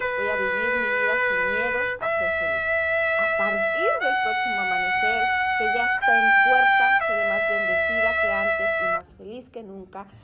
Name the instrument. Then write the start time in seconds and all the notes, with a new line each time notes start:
trumpet
0.00 B4
2.00 E5
4.00 F#5
6.01 G5
7.00 E5